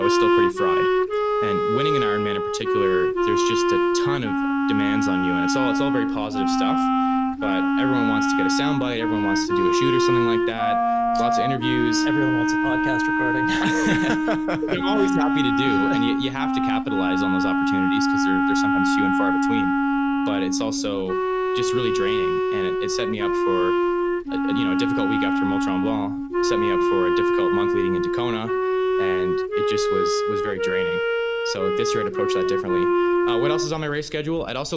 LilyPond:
\new Staff \with { instrumentName = "clarinet" } { \time 4/4 \tempo 4 = 57 f'8 fis'8 gis'4. fis'8 f'4 | cis'2 c'4 cis'4~ | cis'8 dis'8 f'4 ais4 dis'4~ | dis'2 cis'4. c'8 |
cis'1 | fis'2 f'4 cis'4~ | cis'4 f'2 fis'4 | gis'4 ais'4 gis'8 fis'8 f'4 | }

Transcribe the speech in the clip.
was still pretty fried. And winning an Ironman in particular, there's just a ton of demands on you, and it's all it's all very positive stuff. but everyone wants to get a soundbite. Everyone wants to do a shoot or something like that. Lots of interviews. Everyone wants a podcast recording. I'm always happy to do, and you, you have to capitalize on those opportunities because they're they're sometimes few and far between. But it's also just really draining, and it, it set me up for a, you know a difficult week after Mont Tremblant. Set me up for a difficult month leading into Kona, and it just was was very draining. So this year I'd approach that differently. Uh, what else is on my race schedule? I'd also